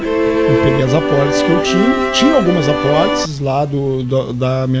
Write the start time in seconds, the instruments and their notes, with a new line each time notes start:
0.00 cello A3, viola E4, violin A4 C5
0.82 cello B3, viola D4, violin G4 D5
1.65 viola C4, cello C4, violin E5
2.45 cello B3, viola D4, violin D5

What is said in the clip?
Eu peguei as apólices que eu tinha, tinha algumas apólices lá do, do, da minha